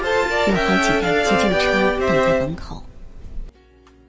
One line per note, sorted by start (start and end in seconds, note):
0.00 0.49 F4
0.00 0.27 A4
0.00 0.26 C5
0.00 0.54 A5
0.28 0.77 A#4
0.28 0.54 D5
0.54 1.04 C#4
0.54 1.02 E5
0.54 1.01 G5
0.79 1.50 A4
1.01 1.26 D4
1.01 2.00 D5
1.01 1.50 F5
1.26 1.50 C4
1.50 1.98 B3
1.50 2.47 G4
1.50 1.98 G5
1.98 2.47 C4
1.98 2.49 C5
1.98 2.49 E5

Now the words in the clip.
有好几辆急救车等在门口。